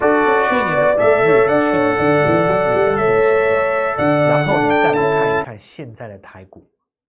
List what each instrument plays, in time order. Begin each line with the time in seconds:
0.00 tuba D4, trombone F#4, horn A4, trumpet D5
0.25 tuba C#4
0.49 tuba B3, horn B4
0.73 horn D5
0.98 tuba A3, trombone A4, trumpet E5
1.25 horn C#5
1.47 tuba D4, horn D5, trumpet F#5
1.71 horn C#5
1.97 tuba D3, horn D5
2.25 tuba E3
2.47 tuba F#3
2.74 tuba G3
2.96 tuba A3, horn C#5, trumpet E5
3.95 tuba D3, horn D5, trumpet F#5
4.47 trombone D4, tuba D4, horn A4
4.70 trumpet G5
4.93 tuba C#4, trombone E4, trumpet A5